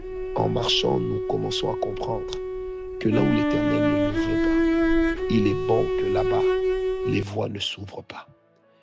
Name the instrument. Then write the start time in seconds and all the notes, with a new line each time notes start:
viola
0.00 F#4
3.10 D4
4.13 E4
5.17 F#4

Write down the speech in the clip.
en marchant, nous commençons à comprendre que là où l'Éternel ne nous veut pas, il est bon que là-bas, les voies ne s'ouvrent pas.